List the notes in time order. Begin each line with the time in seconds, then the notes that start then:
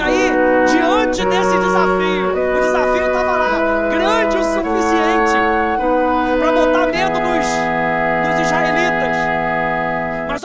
0.00 B2 D#4 F#4 B4
1.18 F#3 F#4 A#4 C#5
2.32 B3 B4 D#5
3.45 G#3 E4 E5
4.62 A3 C#5 F#5
5.77 B3 D#4 B4
6.38 E5
6.92 E3 B3 G#4